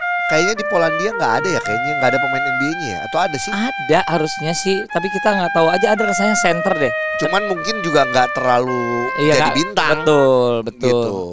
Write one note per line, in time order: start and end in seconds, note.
0.00 0.54 F5
0.56 1.10 D5
1.10 1.63 A#4
1.63 2.71 F5
2.71 4.87 G5
4.88 5.42 G#5
5.43 5.96 G5
5.96 6.49 F5
6.49 7.55 D#5
7.55 8.63 D5
8.67 9.75 C5
9.77 10.31 A#4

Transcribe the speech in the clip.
kayaknya di Polandia nggak ada ya kayaknya nggak ada pemain NBA-nya ya atau ada sih Ada harusnya sih, tapi kita nggak tahu aja ada rasanya center deh. cuman mungkin juga nggak terlalu jadi Kak. bintang Betul, betul. Gitu.